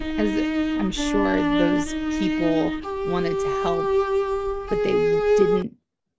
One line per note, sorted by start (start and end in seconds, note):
0.00 0.92 D#4
0.96 1.86 D4
1.86 2.80 D#4
2.83 4.67 G4
4.67 5.61 G#4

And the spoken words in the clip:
as I'm sure those people wanted to help, but they didn't